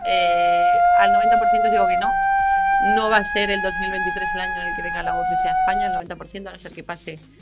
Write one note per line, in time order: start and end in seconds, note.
0.00 2.00 F5
2.00 3.00 G5
3.00 5.00 G#5
5.00 6.00 F#5